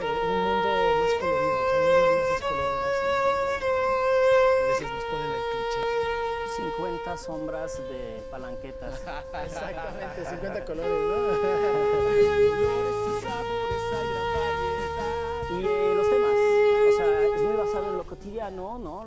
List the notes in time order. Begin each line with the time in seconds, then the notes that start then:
0.00 A#4
1.20 C5
2.41 C#5
3.61 C5
4.82 A#4
7.22 C5
10.82 G#4
13.23 A#4
15.61 G#4